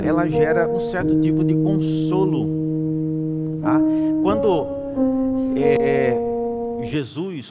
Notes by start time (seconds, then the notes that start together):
0.00 D#3
0.32 A#3
1.00 D#3
3.62 D#4
4.29 C#4
4.95 C4
5.60 A#3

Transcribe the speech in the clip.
ela gera um certo tipo de consolo. Ah? Quando é, Jesus,